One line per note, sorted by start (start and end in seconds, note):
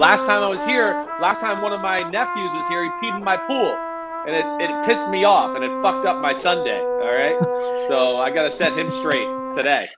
0.00 0.50 C4
0.56 1.06 D4
1.06 2.13 E4
2.14 3.21 F4
3.21 4.29 E4
4.29 5.35 D4
5.35 6.42 C4
6.43 8.57 B3
8.57 9.64 C4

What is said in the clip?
Last time I was here, last time one of my nephews was here, he peed in my pool and it, it pissed me off and it fucked up my Sunday. All right. So I got to set him straight today.